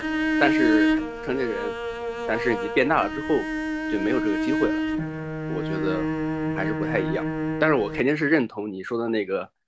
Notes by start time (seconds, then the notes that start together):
0.00 D#4
0.98 A#3
2.99 D#4
4.98 D#3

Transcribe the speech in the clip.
但是成年人，但是你变大了之后就没有这个机会了，我觉得还是不太一样。但是我肯定是认同你说的那个，